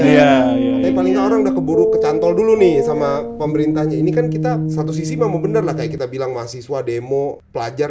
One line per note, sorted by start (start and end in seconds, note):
0.00 1.71 C4
1.71 2.56 A3
2.56 3.42 A#3
3.42 5.98 D#3